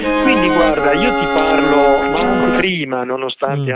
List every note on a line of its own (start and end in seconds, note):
0.00 0.72 G#3
0.00 0.72 D#4
0.00 0.73 C5
0.00 0.24 G#5
0.24 0.35 F#5
0.35 0.47 G#5
0.48 0.72 F#5
0.72 2.18 C#4
0.72 1.71 C#4
0.72 2.62 G#4
0.72 2.62 F5
1.72 2.16 C#3
2.16 2.62 G#3
2.16 2.62 B3